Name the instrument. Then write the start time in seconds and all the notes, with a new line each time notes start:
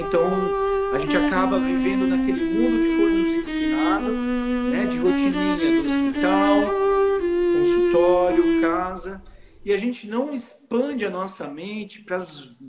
viola
0.00 G4
1.06 D4
1.32 C4
2.37 E4
3.47 D#4
3.98 B3
5.05 C#4
5.33 D4
5.58 E4
5.84 C#4
6.15 D4
6.66 G4
7.20 F4
8.28 E4